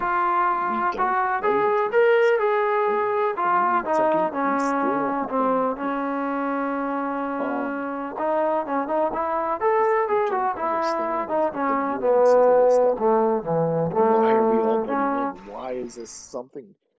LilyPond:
\new Staff \with { instrumentName = "trombone" } { \time 4/4 \tempo 4 = 125 f'2 fis'4 gis'4 | ais'4 gis'2 f'4 | dis'4 cis'2 c'4 | cis'1~ |
cis'4 dis'4 cis'8 dis'8 e'4 | a'4 gis'8 fis'8 e'4. dis'8 | cis'4 b2 a4 | e4 a2 cis'4 | }